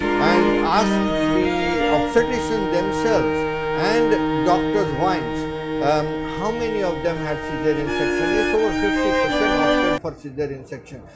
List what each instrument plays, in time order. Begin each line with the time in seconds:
0.00 cello G#3, viola D4, violin F4 A#4
0.71 cello G3, viola D#4, violin A#4 D#5
1.09 cello D#3
1.43 cello A#3, violin F5
1.78 viola D4
2.15 cello D#3, viola D#4, violin G5
7.15 cello D#4
7.85 cello D4, viola F4, violin G#5
8.57 cello D#4, viola D#4, violin G5
8.94 violin C5
9.28 cello B3, viola D4, violin D5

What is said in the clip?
and ask the obstetricians themselves and doctors' wives um, how many of them had cesarean section? It's over 50% opted for cesarean section,